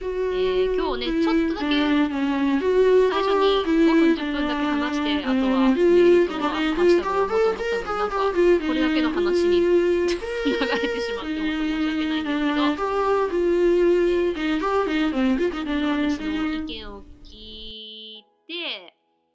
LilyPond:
\new Staff \with { instrumentName = "viola" } { \time 4/4 \tempo 4 = 115 fis'2 e'4 d'4 | cis'4 fis'4 g'4 e'4 | d'2 c'4 f'4 | dis'16 d'16 dis'8 f'8 g'8 a'8 ais'8 gis'8 g'8 |
f'8 dis'4 f'2 ais'8~ | ais'4. dis'2 d'8~ | d'8 g'4 f'2 dis'8 | g'8 dis'8 c'8 f'16 dis'16 d'4 dis'4 | }